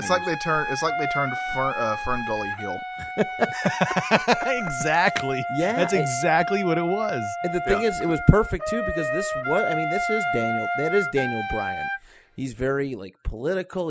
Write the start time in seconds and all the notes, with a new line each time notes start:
0.00 G#5
0.86 F5
1.27 F#5
1.69 G#5
2.57 F#5
4.28 F5
8.59 D#5
9.43 F5
11.15 G5